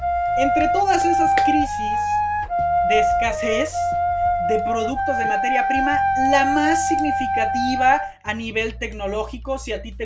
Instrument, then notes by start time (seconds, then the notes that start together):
flute
0.00 F5
0.84 G5
1.64 G#5
2.48 F5
3.27 D#5
3.71 F5
4.91 G5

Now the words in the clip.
entre todas esas crisis de escasez de productos de materia prima, la más significativa a nivel tecnológico, si a ti te